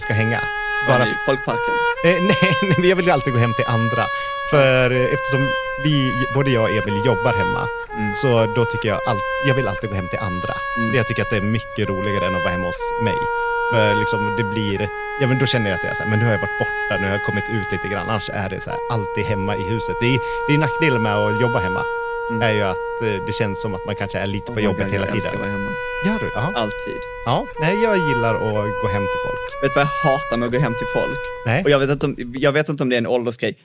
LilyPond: \new Staff \with { instrumentName = "oboe" } { \time 4/4 \tempo 4 = 61 gis'4. ais'8 c''4 cis''4~ | cis''4 c''4 cis''8 c''8 ais'4 | gis'8 ais'8 c''4 cis''2 | c''4 ais'2 gis'4~ |
gis'2. ais'4~ | ais'1~ | ais'4 b'2. | ais'4 b'4 cis''4 b'4 | }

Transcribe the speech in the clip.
ska hänga. Bara i Folkparken? Eh, nej, nej, jag vill alltid gå hem till andra. För eh, eftersom vi, både jag och Emil jobbar hemma, Mm. så då tycker jag all, jag vill alltid gå hem till andra. Jag tycker att det är mycket roligare än att vara hemma hos mig. För liksom det blir, ja, men då känner jag att jag så här, men nu har jag varit borta, nu har jag kommit ut lite grann. Annars är det så här, alltid hemma i huset. Det är, det är nackdelen med att jobba hemma. Är ju att eh, det känns som att man kanske är lite Mm. Oh på jobbet God, hela jag älskar att tiden. vara hemma. Gör du? Ja. Alltid. ja. Nej, jag gillar att gå hem till folk. Vet du vad jag hatar med att gå hem till folk? Nej. Och jag vet, inte om, jag vet inte om det är en åldersgrej.